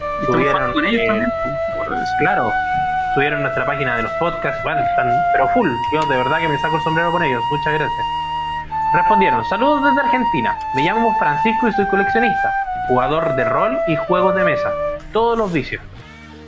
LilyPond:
\new Staff \with { instrumentName = "flute" } { \time 4/4 \tempo 4 = 128 d''2 e''2 | fis''2. e''4~ | e''2 f''2 | ais''1~ |
ais''2~ ais''8 a''4. | ais''2~ ais''8 a''4.~ | a''4 g''2 fis''4 | e''2 d''2 | }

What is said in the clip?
Subieron, con ellos eh, también. Claro, subieron nuestra página de los podcasts, bueno, están, pero full. Yo de verdad que me saco el sombrero con ellos. Muchas gracias. Respondieron, saludos desde Argentina. Me llamo Francisco y soy coleccionista, jugador de rol y juegos de mesa. Todos los vicios.